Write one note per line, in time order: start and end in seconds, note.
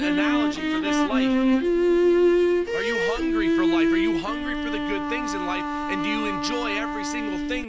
0.00 0.53 D4
0.57 0.82 D#4
0.82 1.08 D4
1.08 1.60 C4
1.60 2.66 F4
2.66 3.17 A#4
3.17 4.22 E4
4.26 7.64 D4